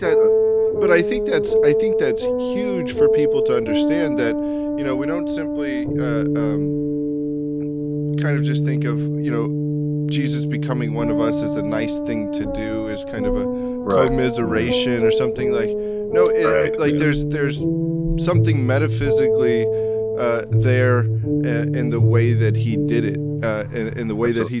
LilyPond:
\new Staff \with { instrumentName = "tuba" } { \time 4/4 \tempo 4 = 82 a4 gis4 a4 b4 | a4 d'2. | d1~ | d2. d'4~ |
d'4 cis'4 b4 ais4 | b8 a8 gis4 a4 d4 | e4 a,4 a2 | a,4 d4 a,4 d4 | }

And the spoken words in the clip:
Well, that but I think that's I think that's huge for people to understand that you know we don't simply uh, um, kind of just think of you know Jesus becoming one of us is a nice thing to do is kind of a right. commiseration or something like no it, Right, it- like yes. there's there's something metaphysically uh, there uh, in the way that he did it uh, in, in the way that he